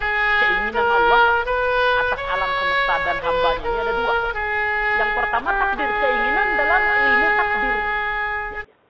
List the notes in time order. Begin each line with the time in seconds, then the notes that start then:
0.00 G#4
0.73 A#4
1.45 B4
2.17 C#5
3.22 B4
3.63 A#4
4.34 G#4
5.45 G4
5.76 G#4